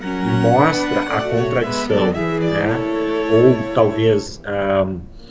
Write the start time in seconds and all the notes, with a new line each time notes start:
0.00 F#3 C#4 A#4 F#5
0.54 B3 D4 B4
1.06 A3 C#4 D5
1.20 F#4
1.37 C#5
1.61 G#3 B3 B4 E5
1.88 F#3 A4 D5
2.13 E3 E4 G#4 E5
2.41 D5
2.65 A3 A4 C#5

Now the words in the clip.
e mostra a contradição, né, ou talvez. Uh,